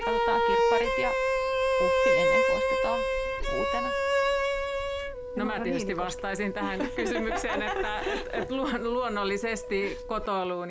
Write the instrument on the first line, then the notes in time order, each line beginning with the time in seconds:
violin
0.00 A#4
0.84 C5
3.43 C#5
5.13 B4